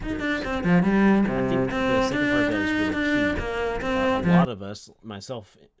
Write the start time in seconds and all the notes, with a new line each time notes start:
0.02 D#4
0.19 D4
0.44 C4
0.64 F3
0.82 G3
1.27 C3
1.71 C4
2.12 D4
2.51 D#4
2.93 D4
3.38 A#3
3.81 C4
4.23 F3